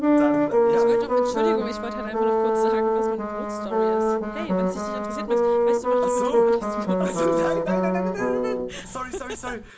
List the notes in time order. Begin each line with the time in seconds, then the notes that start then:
0.00 D4
0.51 A#3
1.08 B3
1.33 A3
1.58 G#3
2.12 A3
3.17 G#3
3.69 A3
4.20 G#3
4.48 F#3
4.74 G#3
5.27 A#3
5.83 B3
6.31 A#3
6.60 G#3
6.86 F#3
7.13 E3
7.66 F#3
8.16 B2